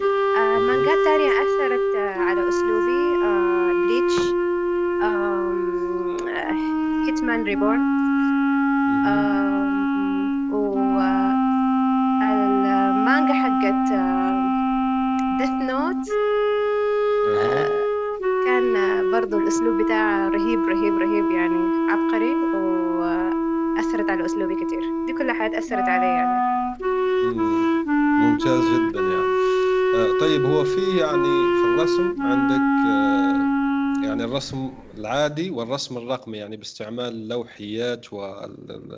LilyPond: \new Staff \with { instrumentName = "clarinet" } { \time 4/4 \tempo 4 = 56 g'2 f'2~ | f'2 dis'4 cis'4~ | cis'2 c'2~ | c'2. gis'4~ |
gis'4 fis'4 e'2~ | e'1 | b4 fis'8 e'8 d'8 e'8 fis'4~ | fis'4 f'4 cis'2 | }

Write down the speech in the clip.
آه. مانجات تانية أثرت آه على أسلوبي آه Bleach. Hitman Reborn مهم. والمانجا حقت Death Note أها. كان برضو الأسلوب بتاعه رهيب رهيب رهيب يعني عبقري وأثرت على أسلوبي كتير دي كلها حاجات أثرت علي يعني مم. ممتاز جدا يعني آه، طيب هو في يعني في الرسم عندك آه، يعني الرسم العادي والرسم الرقمي يعني باستعمال اللوحيات